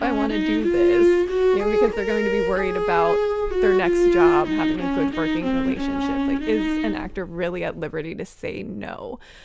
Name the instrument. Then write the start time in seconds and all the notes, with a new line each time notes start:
viola
0.00 C#4
0.30 D#4
0.63 F4
1.28 F#4
1.59 G#4
1.92 A#4
2.56 G#4
3.50 F#4
3.83 F4
4.44 D#4
4.79 C#4
5.12 D#4
5.41 C4
5.77 C#4
6.40 D#4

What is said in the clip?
I want to do this? You know, because they're going to be worried about their next job having a good working relationship. Like, is an actor really at liberty to say no?